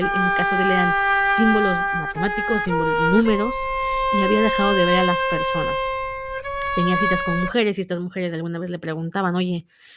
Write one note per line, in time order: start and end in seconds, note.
0.00 2.14 G4
2.15 2.68 G#4
2.68 3.21 A#4
3.24 6.43 C5
6.43 7.50 C#5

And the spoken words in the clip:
en el caso de él eran símbolos matemáticos, símbolos, números, y había dejado de ver a las personas. Tenía citas con mujeres y estas mujeres alguna vez le preguntaban, oye,